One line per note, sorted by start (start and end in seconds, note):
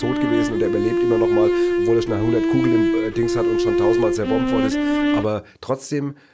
0.00 0.52 D4
0.52 2.07 F4
2.07 3.12 E4
3.14 4.19 F4
4.23 4.70 C4
4.70 5.23 D4